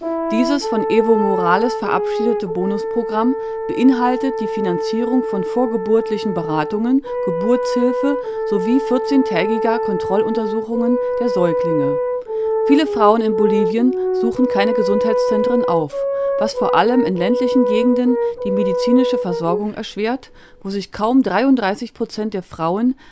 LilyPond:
\new Staff \with { instrumentName = "horn" } { \time 4/4 \tempo 4 = 98 e'4 a'2 gis'4 | a'1~ | a'2.~ a'8 b'8~ | b'4. a'2~ a'8~ |
a'4. b'2~ b'8 | a'4 gis'8 a'4 fis'4 b'8~ | b'2 cis''4 b'8 ais'8 | b'4. ais'8 b'4. ais'16 gis'16 | }